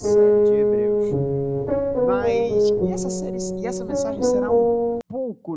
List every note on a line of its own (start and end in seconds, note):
0.02 1.11 G#3
1.11 1.67 C#3
1.67 1.94 C#4
1.94 2.21 B3
2.21 2.48 A#3
2.48 2.76 G#3
2.80 3.88 F#3
3.88 4.16 C#4
4.20 4.47 B3
4.47 5.01 A#3